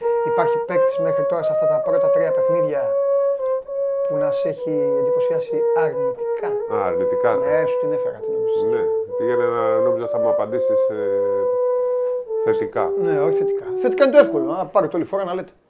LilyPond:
\new Staff \with { instrumentName = "horn" } { \time 4/4 \tempo 4 = 132 ais'4. c''8 cis''4 dis''4 | cis''4 c''4 cis''4. c''8 | cis''2 b'2 | ais'4 b'8 ais'8 gis'8 ais'8 b'4~ |
b'2 a'2 | b'4 c''4 d''4 c''4 | b'2. a'4 | g'2 fis'4 e'4 | }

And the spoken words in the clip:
Υπάρχει παίκτης μέχρι τώρα σε αυτά τα πρώτα τρία παιχνίδια που να σε έχει εντυπωσιάσει αρνητικά; Α, αρνητικά. Ναι, σου την έφερα, τι νομίζεις. Ναι, πήγαινε να νόμιζα θα μου απαντήσεις θετικά. Ναι, όχι θετικά. Θετικά είναι το εύκολο. Να πάρετε όλη φορά να λέτε.